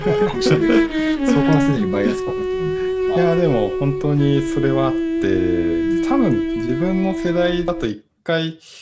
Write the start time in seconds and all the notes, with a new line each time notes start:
0.01 G#4
0.33 F#4
0.59 E4
0.89 D#4
1.17 C#4
1.78 F#4
4.17 E4